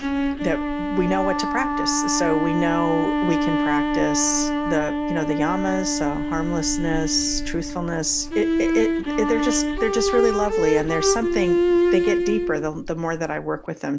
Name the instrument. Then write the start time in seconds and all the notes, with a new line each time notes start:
viola
0.00 C#4
0.38 D4
8.31 E4
9.05 D4
9.77 G4
10.49 A4
10.88 G4
11.21 F4